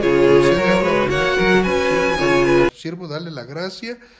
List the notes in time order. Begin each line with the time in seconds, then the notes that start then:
0.00 C#3 F4 G#4 C#5
0.56 F#3 F#4 A#4
0.80 G#3 B4
1.09 A#3 C#5 F#5
1.35 F#3 A#4
1.63 C#4 B4 G#5
2.18 C#3 F4 C#5
2.45 B4